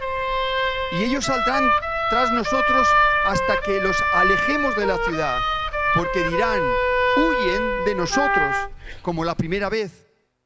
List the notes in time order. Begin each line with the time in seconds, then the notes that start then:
0.00 C5
1.22 E5
1.52 D5
1.81 E5
2.43 D5
3.31 C5
3.61 D5
4.81 A#4
5.11 D#5
5.71 D5
6.02 C5
6.31 B4
8.10 G4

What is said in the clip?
Y ellos saldrán tras nosotros hasta que los alejemos de la ciudad, porque dirán, huyen de nosotros como la primera vez.